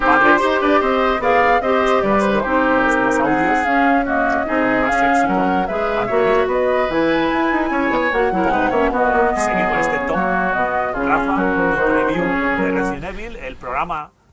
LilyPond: <<
  \new Staff \with { instrumentName = "flute" } { \time 4/4 \tempo 4 = 148 c''4. d''8 dis''4 f''4 | dis''4 d''8 c''4. ais'4 | fis''4 f''4 dis''2 | f''4 fis''4 e''2 |
dis''4 gis''2. | fis''4. e''8 dis''2 | cis''2 dis''4 gis'4 | ais'4 c''4 cis''4 ais'4 | }
  \new Staff \with { instrumentName = "oboe" } { \time 4/4 g'4 c''8 b'8 c''4 d''4 | c''4 b'4 g'2 | gis'2 fis'4 gis'4~ | gis'4 ais'4 b'4 cis''4 |
b'2. cis''4~ | cis''8 ais'8 b'8 cis''8 fis'4 gis'4~ | gis'4 fis'2 f'4 | fis'2 gis'4. fis'8 | }
  \new Staff \with { instrumentName = "clarinet" } { \time 4/4 dis'8 f'8 g'2 gis'4 | g'2 dis'2~ | dis'4 cis'4 ais4 dis'4 | cis'2 gis'4 fis'4~ |
fis'4 e'2. | fis'8 e'8 dis'8 cis'8 b2~ | b4 ais4 b4 cis'4~ | cis'4 dis'4 cis'2 | }
  \new Staff \with { instrumentName = "bassoon" } { \time 4/4 c'8 d'8 dis'8 d'8 c'4 b4 | c'4 g4 c'2~ | c'4 cis'2 c'4 | cis'4 fis4 gis4 ais4 |
b4 e4 e'8 dis'8 cis'8 b8 | ais8 fis8 gis8 ais8 b8 ais8 gis8 fis8 | e8 cis8 fis4 b,4 cis4 | fis8 f8 dis4 f8 cis8 fis4 | }
>>